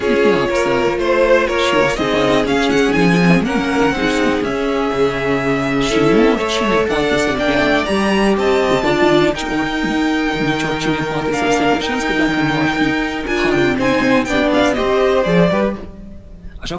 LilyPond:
<<
  \new Staff \with { instrumentName = "violin" } { \time 4/4 \tempo 4 = 122 cis''2 c''4 cis''4 | dis''4 f''8 fis''8 gis''4 fis''4~ | fis''4 e''2.~ | e''2 fis''4 g''4 |
ais''4 a''2 g''4~ | g''2. f''4 | g''2. gis''8 g''8 | gis''4 g''8 f''8 dis''4 d''4 | }
  \new Staff \with { instrumentName = "violin" } { \time 4/4 gis'4 ais'4 c''4 ais'4 | gis'2. ais'4 | gis'1 | a'4 cis''4 d''2~ |
d''4 dis''4 d''4 ais'4~ | ais'1~ | ais'1 | c''4 d''4 c''4. b'8 | }
  \new Staff \with { instrumentName = "viola" } { \time 4/4 f'1 | dis'4 cis'4. c'8 cis'4 | dis'4 cis'2. | e'4 a'2 d'4 |
g'2 f'4 dis'4~ | dis'2. d'4 | dis'2. f'4 | dis'4 d'4 g'4 gis'8 g'8 | }
  \new Staff \with { instrumentName = "cello" } { \time 4/4 cis'4 ais4 a4 ais4 | c'4 cis'4 f4 ais4 | c'4 cis'4 cis2 | cis'4 a4 d'4 ais8 a8 |
g4 c'4 d'4 dis'4~ | dis'4 dis2 ais4 | dis'4 dis4 dis'4 d'4 | c'4 b4 c'4 f8 g8 | }
>>